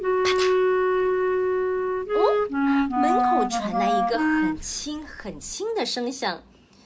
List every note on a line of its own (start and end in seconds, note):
0.00 2.05 F#4
2.06 2.47 G#4
2.49 2.88 C#4
2.88 3.49 B3
3.49 3.59 A#3
3.59 3.69 G#3
3.71 4.12 A#3
4.13 4.54 D#4